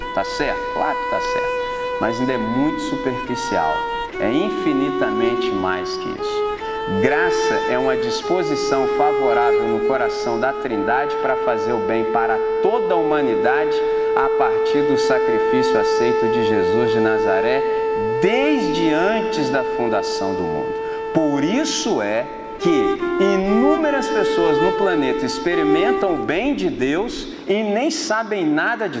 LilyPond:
\new Staff \with { instrumentName = "violin" } { \time 4/4 \tempo 4 = 73 b'1 | ais'4 fis'2~ fis'8 gis'8 | a'2 gis'2~ | gis'4 a'2.~ |
a'1~ | a'1~ | a'2.~ a'8 g'8 | f'8 g'8 a'2 g'4 | }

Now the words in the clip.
Tá certo? Claro que tá certo. Mas ainda é muito superficial é infinitamente mais que isso. Graça é uma disposição favorável no coração da Trindade para fazer o bem para toda a humanidade a partir do sacrifício aceito de Jesus de Nazaré desde antes da fundação do mundo. Por isso é que inúmeras pessoas no planeta experimentam o bem de Deus e nem sabem nada de